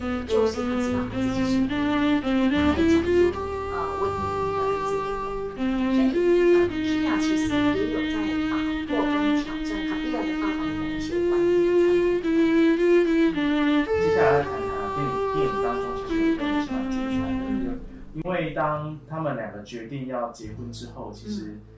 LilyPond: \new Staff \with { instrumentName = "viola" } { \time 4/4 \tempo 4 = 108 b8 a8 b4 c'4 d'4 | c'8 d'8 e'8 f'8 g'2~ | g'2 c'4 f'4 | dis'4. d'8 dis'2 |
d'4 dis'2. | f'2 e'4 f'8 e'8 | d'4 a'4 g'2~ | g'4 e'8 d'8 c'2 | }